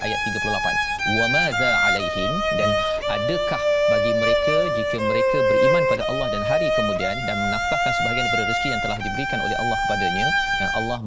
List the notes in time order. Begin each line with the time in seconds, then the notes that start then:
0.00 G#5
0.98 G5
1.51 F5
1.99 D#5
3.01 D5
4.97 C5
6.00 D#5
6.99 F5
9.00 G5